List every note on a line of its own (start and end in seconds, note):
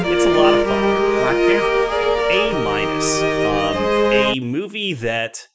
0.00 0.33 A#3
0.00 0.64 F4
0.00 3.71 A#4
0.00 0.65 D5
0.35 0.64 G#3
0.64 0.95 G3
0.64 1.26 G4
0.64 1.90 D#5
0.96 1.25 G#3
1.25 2.48 A#3
1.25 1.59 F4
1.60 1.87 G4
1.87 2.18 G#4
1.87 2.50 D5
2.22 2.34 A#4
2.34 2.50 G#4
2.50 3.75 D#3
2.50 3.75 G4
2.50 4.34 D#5
3.72 4.34 G#3
3.72 4.34 G#4
3.72 4.34 C5